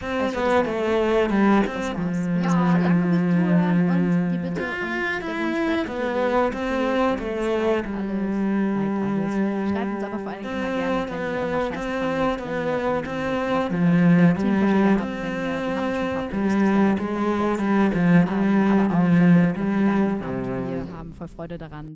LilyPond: \new Staff \with { instrumentName = "cello" } { \time 4/4 \tempo 4 = 92 c'8 b8 a4 g8 c'8 f4~ | f2. f'4 | e'4 b4 c'4 a4 | g1 |
c'4 b4 c'4 b4 | c'4 f4 g4 c'4~ | c'4 g4 gis4 g8 f8 | g4 f4 g4 c4 | }